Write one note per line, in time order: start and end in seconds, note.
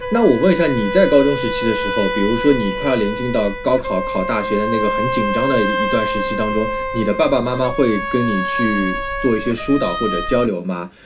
0.00 3.81 B4
3.82 7.62 C5
7.62 9.52 C#5
9.56 10.48 D#5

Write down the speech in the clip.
那我问一下，你在高中时期的时候，比如说你快要临近到高考考大学的那个很紧张的一段时期当中，你的爸爸妈妈会跟你去做一些疏导或者交流吗？